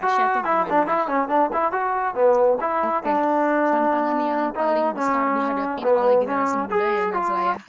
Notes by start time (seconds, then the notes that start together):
0.01 F#4
0.44 E4
0.69 D4
0.86 E4
1.07 C#4
1.28 D4
1.52 E4
1.71 F#4
2.14 B3
2.60 E4
3.03 D4
4.55 D#4
4.95 C#4
5.83 B3
6.26 C#4
6.70 G#4
7.13 F4